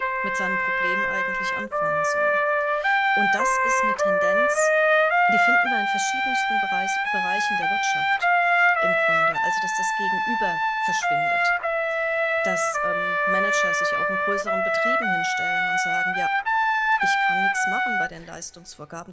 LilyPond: \new Staff \with { instrumentName = "trumpet" } { \time 4/4 \tempo 4 = 106 c''2. d''4~ | d''4 g''4 c''4 d''4 | dis''4 f''4 g''2~ | g''8 gis''4 g''4 f''4 e''8~ |
e''8 a''2. f''8~ | f''8 e''2 d''4.~ | d''4. e''4 fis''4.~ | fis''8 g''8 a''4 g''4 fis''4 | }